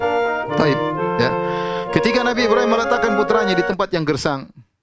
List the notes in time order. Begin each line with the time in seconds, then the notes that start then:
0.00 A#3 D4 A#4 F5
0.26 D#4
0.47 D3 F4 D5
0.72 D#3
0.95 F3 A4 C5
1.86 A#3 A#4 C#5
2.33 G#3 G#4 C5 D#5
2.81 C#4 C#5 F5
3.04 C4
3.26 A#3 A#4 F#5